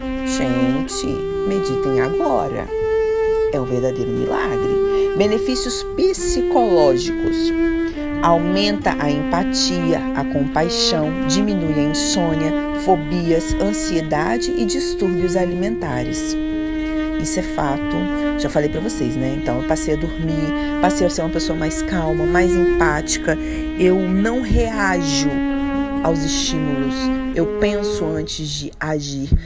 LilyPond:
\new Staff \with { instrumentName = "viola" } { \time 4/4 \tempo 4 = 68 c'4 g'2 a'4 | g'2. f'4 | e'4 d'4 c'2 | ais8 c'8 d'2 dis'4 |
f'2 dis'2 | d'4 dis'2 d'4 | dis'4 f'4 dis'2 | cis'2 c'4 gis4 | }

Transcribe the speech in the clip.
Gente, meditem agora. É um verdadeiro milagre. Benefícios psicológicos aumenta a empatia, a compaixão, diminui a insônia, fobias, ansiedade e distúrbios alimentares. Isso é fato, já falei para vocês, né? Então eu passei a dormir, passei a ser uma pessoa mais calma, mais empática, eu não reajo aos estímulos. Eu penso antes de agir.